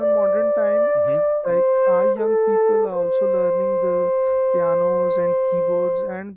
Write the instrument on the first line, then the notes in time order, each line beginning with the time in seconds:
horn
0.00 D5
1.44 C5
2.16 A4
2.92 C5